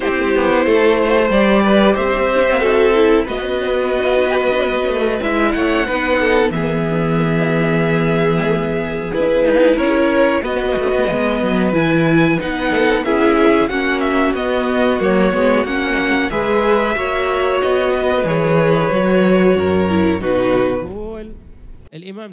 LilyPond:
<<
  \new Staff \with { instrumentName = "violin" } { \time 4/4 \tempo 4 = 92 c''2 d''4 e''4~ | e''4 dis''2. | e''8 fis''4. e''2~ | e''2 b'4 cis''4 |
dis''2 gis''4 fis''4 | e''4 fis''8 e''8 dis''4 cis''4 | fis''4 e''2 dis''4 | cis''2. b'4 | }
  \new Staff \with { instrumentName = "violin" } { \time 4/4 g'4 a'8 c''4 b'8 c''4 | a'4 b'2.~ | b'8 cis''8 b'8 a'8 gis'2~ | gis'2. ais'4 |
b'2.~ b'8 a'8 | gis'4 fis'2.~ | fis'4 b'4 cis''4. b'8~ | b'2 ais'4 fis'4 | }
  \new Staff \with { instrumentName = "viola" } { \time 4/4 e'2 g'2 | fis'8 e'8 fis'2. | e'4 dis'4 b2~ | b2 e'2 |
fis'4 b4 e'4 dis'4 | e'4 cis'4 b4 ais8 b8 | cis'4 gis'4 fis'2 | gis'4 fis'4. e'8 dis'4 | }
  \new Staff \with { instrumentName = "cello" } { \time 4/4 c'8 b8 a4 g4 c'4~ | c'4 b2~ b8 a8 | gis8 a8 b4 e2~ | e2 e'8 dis'8 cis'4 |
b8 a16 b16 gis8 fis8 e4 b4 | cis'4 ais4 b4 fis8 gis8 | ais4 gis4 ais4 b4 | e4 fis4 fis,4 b,4 | }
>>